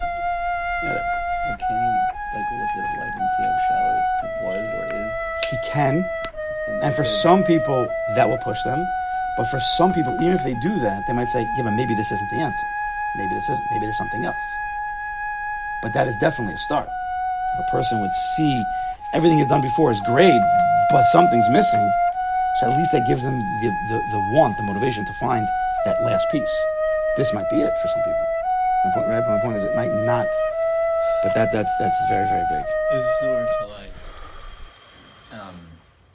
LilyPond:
\new Staff \with { instrumentName = "flute" } { \time 4/4 \tempo 4 = 57 f''4. fis''8 gis''4 fis''4 | e''2 dis''4. e''8 | fis''2 gis''2~ | gis''1 |
fis''2 gis''4 f''4~ | f''4 fis''4 gis''2 | fis''8 e''8 dis''4 e''4 fis''8 e''8 | dis''4 e''4 fis''4 dis''4 | }